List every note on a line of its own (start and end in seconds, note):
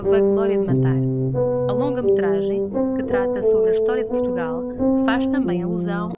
0.02 0.68 G3
0.68 1.34 C3
1.34 2.02 B3
2.02 2.70 G3
2.73 3.07 C4
3.09 3.41 B3
3.41 4.09 A3
4.09 4.77 B3
4.78 5.44 C4
5.44 6.12 F3